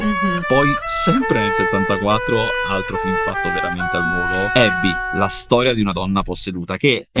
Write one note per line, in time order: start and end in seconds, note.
0.00 0.41 C#5
0.41 0.80 D5
0.80 1.20 E5
1.20 2.04 A4
2.09 2.92 B4
2.92 3.32 A4
3.32 3.75 G4
3.78 5.47 F#4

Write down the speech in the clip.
Mhm. Poi, sempre nel 74, altro film fatto veramente al volo, Abby, la storia di una donna posseduta, che è...